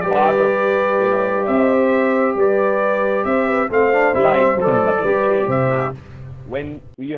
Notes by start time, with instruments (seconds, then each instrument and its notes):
0.00 tuba G3, trombone G4, horn B4, trumpet D5
1.46 tuba C4, horn C5, trumpet E5
2.35 tuba G3, horn B4, trumpet D5
3.24 tuba C4, horn C5, trumpet E5
3.46 horn B4
3.69 tuba A3, trombone C4, horn C5, trumpet F5
3.92 trombone D4
4.13 tuba G3, trombone E4, trumpet E5
4.33 trombone C4
4.55 tuba F#3, trombone A4
4.63 trumpet D5
5.01 tuba G3, trombone G4, horn B4
5.46 tuba C3, horn C5, trumpet E5